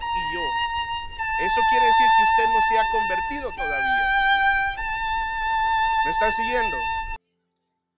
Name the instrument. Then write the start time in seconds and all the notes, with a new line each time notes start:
violin
0.00 A#5
1.18 A5
3.57 G5
4.76 A5